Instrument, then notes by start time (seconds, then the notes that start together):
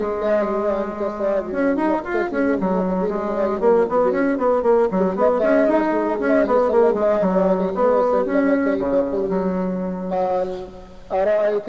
bassoon
0.00 G#3
1.51 C#4
1.76 D#4
2.04 F4
2.31 C#4
2.60 F#3
3.08 G#3
3.60 A#3
3.88 B3
4.11 C#4
4.37 B3
4.62 A#3
4.90 F#3
5.15 B3
5.42 C#4
5.67 D#4
6.19 C#4
6.46 B3
6.71 A#3
6.93 G#3
7.20 F#3
7.74 B3
8.25 C#4
8.78 C#3
9.29 F#3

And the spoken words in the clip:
الله وأنت صابر محتسب مقبل غير مدبر. ثم قال رسول الله صلى الله عليه وسلم كيف قلت؟ قال أرأيت